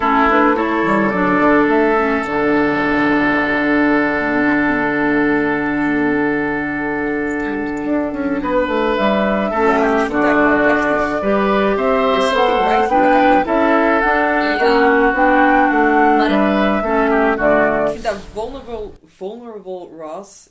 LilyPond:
<<
  \new Staff \with { instrumentName = "flute" } { \time 4/4 \tempo 4 = 107 a'8 b'8 cis''4 d''4 e''4 | fis''1~ | fis''1~ | fis''1 |
e''2 d''2~ | d''4 e''4 fis''4 g''4 | e''4 fis''2 g''4 | fis''4 e''2 d''4 | }
  \new Staff \with { instrumentName = "oboe" } { \time 4/4 e'4 a'2.~ | a'1~ | a'1~ | a'2. b'4~ |
b'4 a'8 g'8 fis'2 | b'4 c''2 b'4 | a'2 fis'2~ | fis'4 b'4 a'8 g'8 fis'4 | }
  \new Staff \with { instrumentName = "clarinet" } { \time 4/4 cis'8 d'8 e'4 d'4. cis'8 | d'1~ | d'1~ | d'1~ |
d'4 cis'4 d'2 | g'2 a'4 d'4 | e'4 d'4 cis'4 d'4~ | d'2 cis'4 a4 | }
  \new Staff \with { instrumentName = "bassoon" } { \time 4/4 a4. g8 fis8 d8 a4 | d1~ | d1~ | d2 d'8 cis'8 b8 a8 |
g4 a4 d2 | g4 c'4 b8 a8 b4 | cis'4 d'4 ais4 b4 | a4 g4 a4 d4 | }
>>